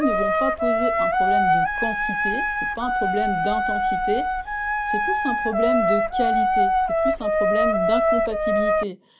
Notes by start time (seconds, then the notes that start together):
0.00 D#5
0.58 E5
1.12 F#5
1.65 G#5
2.79 F#5
4.44 G#5
5.52 E5
6.10 F#5
6.87 E5
7.20 D#5
7.72 E5
8.30 D#5